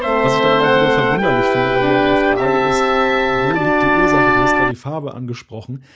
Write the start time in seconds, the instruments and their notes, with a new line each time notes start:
0.00 bassoon A3, horn C4, oboe C5, trumpet E5
0.62 trumpet F#5
1.17 bassoon E4, horn G4, oboe B4, trumpet G5
1.79 bassoon D4
2.36 bassoon C4, oboe E5, trumpet A5
3.54 bassoon D4, horn F#4, oboe D5